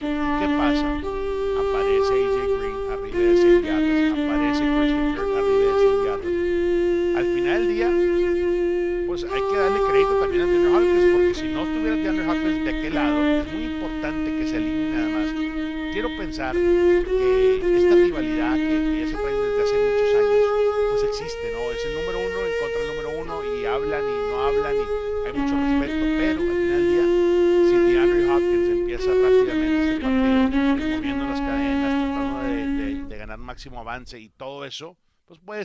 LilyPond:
\new Staff \with { instrumentName = "viola" } { \time 4/4 \tempo 4 = 58 d'4 g'2 f'8 dis'8 | d'4 g'4 f'2~ | f'4 g'4 f'4 dis'4~ | dis'8 d'8 dis'2. |
f'8 fis'8 f'8 dis'4 gis'4.~ | gis'8 ais'2 gis'4.~ | gis'8 cis'8 dis'8 f'2~ f'8 | fis'8 dis'8 c'8 cis'16 dis'16 cis'2 | }